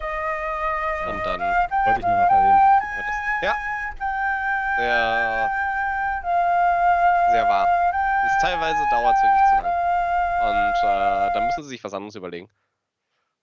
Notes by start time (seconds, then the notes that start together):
0.00 D#5
1.39 F5
1.70 G5
2.02 F5
2.28 G5
2.80 G#5
3.99 G5
6.22 F5
7.92 G5
8.51 G#5
9.04 G5
9.62 F5